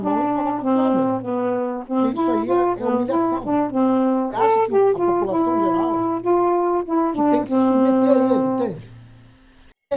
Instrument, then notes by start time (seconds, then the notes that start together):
saxophone
0.00 D4
0.61 C4
1.21 B3
1.87 C4
2.13 E4
2.45 F4
2.77 B3
3.08 E4
3.43 D4
3.70 C4
4.37 A4
4.68 G4
4.94 F4
5.27 E4
6.21 F4
6.84 E4
7.14 D4
7.47 C4